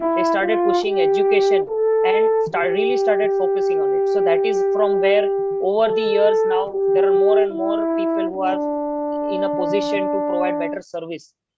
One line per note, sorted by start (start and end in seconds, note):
0.00 0.40 E4
0.42 0.83 F4
0.83 1.66 G4
1.67 2.51 A4
2.52 5.82 G4
5.82 6.66 A4
6.70 7.48 G4
7.48 8.32 E4
8.33 10.83 D4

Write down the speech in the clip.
They started pushing education and start really started focusing on it. So that is from where over the years now there are more and more people who are in a position to provide better service